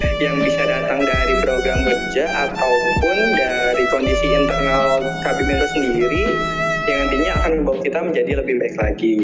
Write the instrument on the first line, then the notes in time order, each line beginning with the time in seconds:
violin
0.00 D5
0.99 E5
1.46 F#5
2.25 G5
2.55 A5
3.01 G5
3.49 F#5
3.74 E5
4.02 D5
4.50 E5
5.00 F#5
6.00 E5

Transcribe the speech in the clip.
yang bisa datang dari program kerja ataupun dari kondisi internal Kabim itu sendiri yang nantinya akan membawa kita menjadi lebih baik lagi.